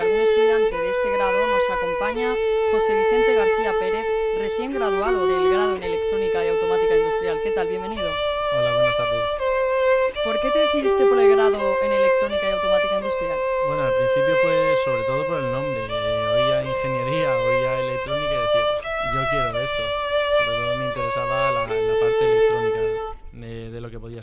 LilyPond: \new Staff \with { instrumentName = "violin" } { \time 4/4 \tempo 4 = 83 a'4 b'2 a'4~ | a'2~ a'8 g'8 fis'4 | a'2. d''4~ | d''4 c''4 d''4 g'4 |
c''4 d''4 c''2~ | c''2 d''4 c''4~ | c''4 d''4 e''4 d''4~ | d''4 cis''4 a'2 | }